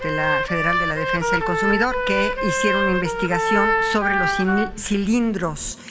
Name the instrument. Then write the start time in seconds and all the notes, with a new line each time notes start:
oboe
0.00 C5
0.47 D5
0.95 C5
1.20 A#4
1.39 A4
1.90 B4
2.36 C5
3.04 A#4
3.29 A4
4.00 G4
4.46 F#4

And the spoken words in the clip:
de la Federal de la Defensa del Consumidor, que hiciera una investigación sobre los cilindros